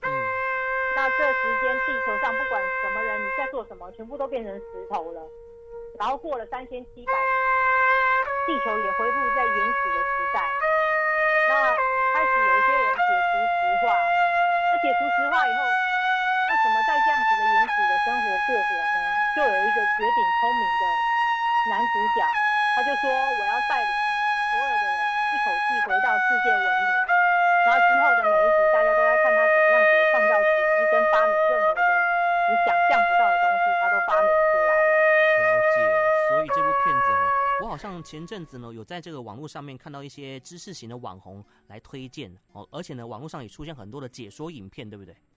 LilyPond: \new Staff \with { instrumentName = "trumpet" } { \time 4/4 \tempo 4 = 51 c''2. ais'4~ | ais'2 c''4 cis''4~ | cis''4 dis''4 c''4 f''4~ | f''4 fis''4 a''4 gis''4~ |
gis''4 ais''2 gis''4~ | gis''2 fis''4 f''4 | dis''2. f''4~ | f''4 dis''2 cis''4 | }